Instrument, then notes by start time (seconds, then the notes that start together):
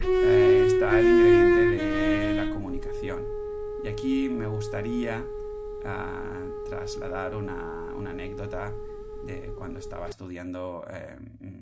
viola
0.02 F#4
0.88 F4
1.76 D#4
2.62 G#4